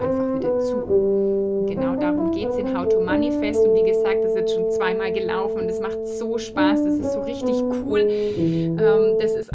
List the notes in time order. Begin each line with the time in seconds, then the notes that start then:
0.00 C4
0.42 B3
0.88 G3
1.76 C4
1.97 D4
2.18 E4
2.42 B3
2.63 C4
2.83 A3
3.09 D4
3.52 A3
6.55 D4
7.02 C#4
7.41 B3
7.88 G#3
8.36 E3
8.77 A3